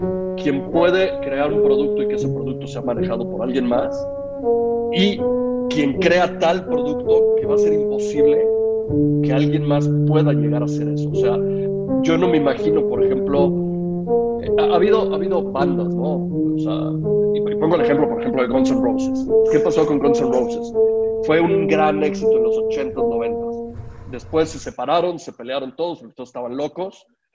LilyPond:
\new Staff \with { instrumentName = "tuba" } { \time 4/4 \tempo 4 = 81 fis4 cis'4 gis4 cis4 | fis4 cis'4 ais4 b4 | fis4 b8 a8 gis4 a4 | d2. g4 |
c'8 ais8 gis8 g8 f4 ais8 gis8 | g4 f4 dis4 gis4 | ais4 c'4 a4 ais4 | a4 g4 a4 ais4 | }